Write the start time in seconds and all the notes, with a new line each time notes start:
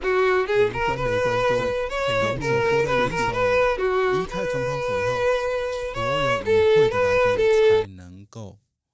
0.02 F#4
0.46 G#4
0.73 A#4
0.96 B4
1.89 C#5
2.40 A#4
2.85 B4
3.10 A#4
3.32 B4
3.77 F#4
4.30 B4
5.94 C#5
6.45 A4
6.91 B4
7.36 A4